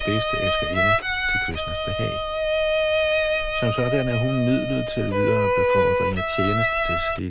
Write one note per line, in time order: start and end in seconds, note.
0.00 0.75 D#5
0.75 1.00 E5
1.01 1.52 F#5
1.54 5.11 D#5
5.11 6.13 B4
6.15 7.18 E5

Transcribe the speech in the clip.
bedste elskerinde til Krishnas behag. Som sådan er hun midlet til videre befordring af tjeneste til Sri